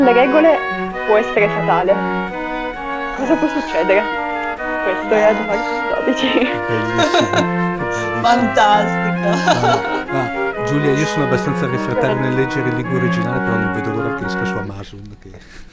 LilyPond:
<<
  \new Staff \with { instrumentName = "trumpet" } { \time 4/4 \tempo 4 = 131 cis''2 dis''4 e''4 | fis''2. gis''4 | fis''4 f''4 dis''4 f''4~ | f''4 dis''4 d''4 c''4~ |
c''4 d''4 e''4 f''4 | gis''4 fis''4 f''4 dis''4~ | dis''4 cis''4 b'2 | cis''4 ais'4 gis'4 ais'4 | }
  \new Staff \with { instrumentName = "oboe" } { \time 4/4 ais'8 b'8 cis''4 b'8 dis''8 cis''8 b'8 | ais'4 b'4 cis''4 b'4 | ais'4. gis'8 fis'4 b'4 | ais'4. a'8 ais'2 |
a'4 ais'8 a'8 g'4 a'4 | c''4 ais'4 gis'8 ais'8 b'4~ | b'4. ais'4 gis'8 fis'4 | gis'4 fis'4. f'8 fis'4 | }
  \new Staff \with { instrumentName = "saxophone" } { \time 4/4 fis'2. gis'4 | cis'4 dis'4 cis'4 dis'4~ | dis'4 d'4 dis'2 | d'4 dis'4 f'2~ |
f'2 c'2 | f'8 dis'8 cis'8 dis'8 f'8 g'8 gis'8 fis'8 | gis'4. dis'2~ dis'8 | cis'1 | }
  \new Staff \with { instrumentName = "cello" } { \time 4/4 fis8 gis8 ais8 fis8 b4 e4 | fis4 b4 ais4 b8 cis'8 | dis'4 ais4 b8 ais8 gis4 | ais4 c'4 d'8 dis'8 f'4 |
f4 ais4 c'4 f4~ | f4 ais8 c'8 cis'4 gis4~ | gis8 fis8 f8 g8 gis4 dis4 | f4 fis4 cis4 fis4 | }
>>